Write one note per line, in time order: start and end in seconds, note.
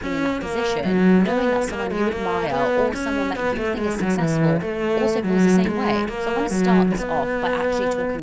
0.02 0.41 C#4
0.41 0.83 A#3
0.84 1.26 F#3
1.26 1.68 B3
1.70 1.91 A#3
1.91 2.12 G#3
2.12 2.50 A#3
2.50 2.92 B3
2.93 3.35 C#4
3.35 3.56 B3
3.57 3.77 A3
3.77 3.98 G#3
4.00 4.18 F#3
4.18 4.60 E3
4.61 5.23 A3
5.23 5.65 F#3
5.67 6.08 G#3
6.08 6.50 A#3
6.50 6.92 F#3
6.97 8.20 B3